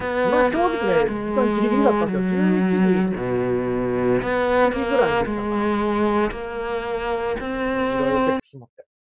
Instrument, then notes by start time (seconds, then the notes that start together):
cello
0.00 B3
0.54 A#3
1.08 G#3
2.07 F#3
3.16 B2
4.22 B3
4.72 A#3
5.25 G#3
6.31 A#3
7.40 C4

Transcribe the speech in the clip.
まあ正直ね、時間ギリギリだったんですよ。11時 過ぎぐらいにできたんかな。うん、いろいろチェックしてもって。